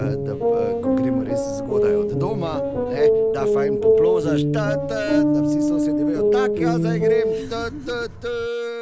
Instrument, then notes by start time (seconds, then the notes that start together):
tuba
0.00 C#3
0.40 A#3
0.83 C4
1.27 C#4
1.68 G#3
2.12 C#3
2.53 C#4
2.75 B3
2.96 A3
3.38 G#3
3.81 A3
4.23 D3
4.64 C#4
5.07 D4
6.15 G#3
6.56 E3
6.99 A3